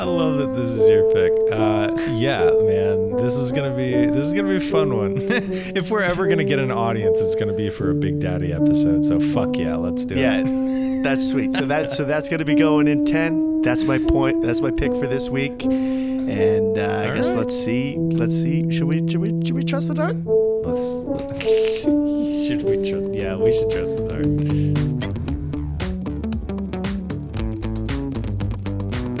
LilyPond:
\new Staff \with { instrumentName = "tuba" } { \time 4/4 \tempo 4 = 77 c'4 a4 e'4 a4 | b8 cis'8 d'4 g4 fis4 | g4 a4 d4 d'4 | b4 c'2 cis'4 |
d'4 dis'4 e'4 b4 | c'4 a4 b4 e4~ | e2 a8 b8 cis'8 a8 | d'4 g4 a4 d4 | }